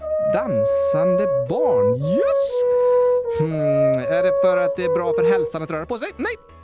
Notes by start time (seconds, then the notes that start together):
0.00 D#5
0.45 C#5
1.48 B4
2.00 C#5
2.49 B4
3.24 A#4
3.51 D#5
4.00 C#5
4.79 B4
5.03 A#4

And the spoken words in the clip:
Dansande barn? Yes! Hmm, är det för att det är bra för hälsan att röra på sig? Nej,